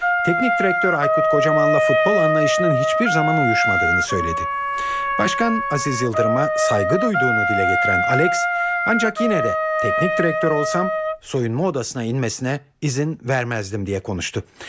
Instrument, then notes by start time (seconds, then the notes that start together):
trumpet
0.00 F5
1.01 D#5
3.05 F5
4.08 C#5
6.13 D#5
7.13 F5
9.16 D#5